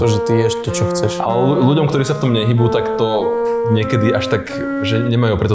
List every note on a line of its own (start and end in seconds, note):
0.01 0.64 A#3
0.66 1.26 F3
1.26 1.90 F#3
1.91 2.55 G#3
2.56 3.19 A3
3.19 3.79 A#3
3.79 4.43 C4
4.48 5.12 C#4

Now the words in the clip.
to, že ty ješ to, čo chceš. Ale ľuďom, ktorí sa v tom nehybú, tak to niekedy až tak, že nemajú preto